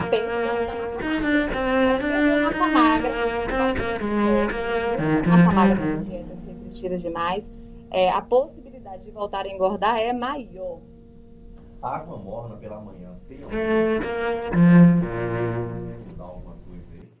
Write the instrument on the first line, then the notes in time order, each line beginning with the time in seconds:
cello
0.00 A#3
1.02 D#4
1.22 D4
1.53 C4
2.00 D4
2.52 D#4
2.99 A#3
3.50 C4
3.78 A#3
4.00 G#3
4.50 A#3
4.98 D#3
5.25 F3
5.51 G3
5.77 D#3
6.00 A#3
13.51 A3
14.01 A#3
14.52 F3
15.00 A#2